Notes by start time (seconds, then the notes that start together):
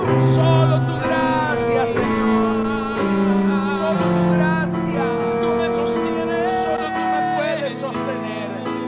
0.03 C3
0.98 C4
1.47 A#3
1.98 A3
2.98 G3
3.93 F3
4.92 A#3